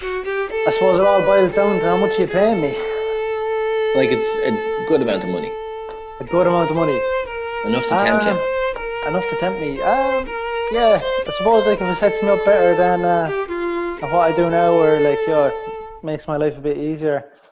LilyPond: \new Staff \with { instrumentName = "violin" } { \time 4/4 \tempo 4 = 120 fis'8 g'8 a'4 b'4 a'4~ | a'8 gis'8 a'2.~ | a'1~ | a'8 ais'4 c''4 ais'4.~ |
ais'8 c''4 ais'2 c''8~ | c''8 ais'4 d''8 c''8 d''8 c''8 ais'8 | a'2~ a'8 g'8 f'4 | ais'4 a'2. | }